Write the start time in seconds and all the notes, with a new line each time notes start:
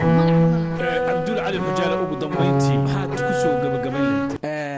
0.00 E3
0.77 B3
1.56 F#3
2.34 C#3
3.14 B3
3.91 C#4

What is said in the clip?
magacna ma laha. Cabdul cali xujaale ugu dambayntii maxaad ku soo gabagabayn lahayd?